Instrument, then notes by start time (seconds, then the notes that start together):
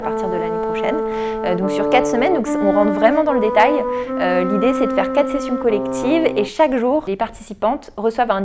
bassoon
0.00 A3
1.59 D3
2.44 D4
3.25 B3
4.05 C4
5.65 C3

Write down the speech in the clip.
partir de l'année prochaine. Euh, donc sur quatre semaines, donc on rentre vraiment dans le détail. Euh, l'idée, c'est de faire quatre sessions collectives et chaque jour, les participantes reçoivent un